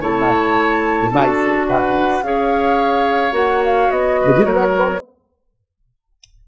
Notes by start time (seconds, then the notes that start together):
0.00 A3 E4 C#5 A5
1.10 D4 F#4 A4
1.67 B4 F#5
2.21 C#4 G#4 C#5 F5
3.31 A#3 F#4 F#5
3.64 F5
3.90 B3 D#5
4.21 B4
4.45 F#3 A#4 C#5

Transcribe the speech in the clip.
למטה? במייסה, תכליס? מדידה והגבולה.